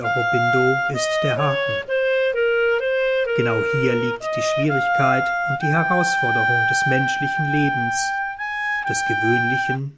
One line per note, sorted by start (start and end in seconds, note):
0.02 0.93 F5
0.93 1.37 D#5
1.37 1.84 C#5
1.88 2.34 C5
2.34 2.80 A#4
2.80 3.26 C5
3.26 4.19 A#4
4.20 4.66 D#5
4.67 5.59 F5
5.59 8.37 G5
8.37 8.84 G#5
8.84 9.77 G5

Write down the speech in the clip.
Aurobindo, ist der Haken. Genau hier liegt die Schwierigkeit und die Herausforderung des menschlichen Lebens, des gewöhnlichen